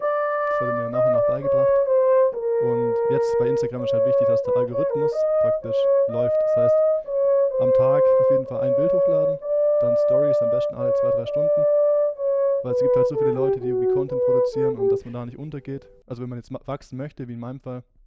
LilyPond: \new Staff \with { instrumentName = "horn" } { \time 4/4 \tempo 4 = 128 d''2 dis''8 d''8 cis''4 | c''4 ais'2. | cis''4. b'8 cis''8 ais'8 dis''4 | cis''4 dis''2 cis''4 |
c''2 cis''2 | d''2. cis''4 | d''2 cis''4 b'4 | a'8 g'8 fis'4 b'4 a'8 g'8 | }